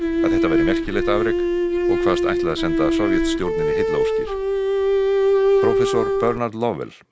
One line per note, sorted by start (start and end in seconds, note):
0.00 0.85 E4
0.90 2.56 F4
2.56 3.41 E4
3.43 4.26 A4
4.26 6.37 G4